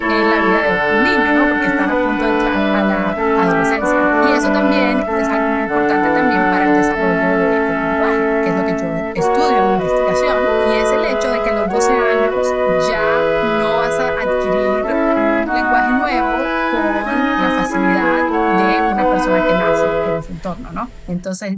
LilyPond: <<
  \new Staff \with { instrumentName = "flute" } { \time 4/4 \tempo 4 = 95 cis''4 fis''2. | e''2 d''4 e''4~ | e''4 fis''2 e''4~ | e''2~ e''8 fis''4 dis''8~ |
dis''4. e''4 fis''8 e''8 dis''8~ | dis''8 e''2 dis''4 e''8~ | e''8 fis''4. gis''2~ | gis''4 fis''4. e''4. | }
  \new Staff \with { instrumentName = "oboe" } { \time 4/4 a'2. b'4~ | b'4 a'8 g'8 fis'4 b'4 | a'1~ | a'2~ a'8 cis''4 b'8~ |
b'2~ b'8 cis''4 b'8~ | b'2.~ b'8 a'8 | gis'8 fis'4 b'4. dis''4 | gis'4 cis''4 b'2 | }
  \new Staff \with { instrumentName = "clarinet" } { \time 4/4 e'4 d'2.~ | d'4 cis'4 d'2 | cis'4 d'2 cis'4~ | cis'2~ cis'8 fis'4.~ |
fis'4. gis'4 fis'4.~ | fis'8 gis'2 fis'4 e'8~ | e'8 b4 e'4. dis'4 | e'2 dis'4 gis'4 | }
  \new Staff \with { instrumentName = "bassoon" } { \time 4/4 a4 d4 d'8 cis'8 b8 a8 | g4 a4 b8 a8 g4 | a4 d8 e8 fis8 d8 a4~ | a2~ a8 ais4 b8~ |
b8 a4 gis4 ais4 b8~ | b8 e2 b4 cis'8~ | cis'8 dis'4 e'4 dis'8 cis'8 c'8 | cis'8 b8 a4 b4 e4 | }
>>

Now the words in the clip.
en la vida de un niño, ¿no? Porque estás a punto de entrar a la adolescencia. Y eso también es algo muy importante también para el desarrollo del lenguaje, que es lo que yo estudio en mi investigación, y es el hecho de que a los 12 años ya no vas a adquirir un lenguaje nuevo を con la facilidad de una persona que nace en ese entorno, ¿no? Entonces,